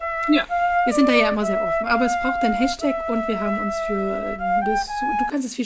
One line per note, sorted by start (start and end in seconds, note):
0.00 0.45 E5
0.48 0.90 F5
0.90 1.36 D5
1.41 1.84 E5
1.84 2.76 F5
2.79 4.38 E5
4.38 4.61 F5
4.61 4.84 G5
4.87 5.30 G#5